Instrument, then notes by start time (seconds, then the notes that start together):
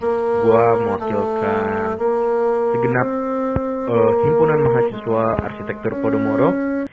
bassoon
0.00 A#3
0.99 A3
1.98 A#3
2.96 C4
3.92 A#3
4.90 G#3
5.88 C#4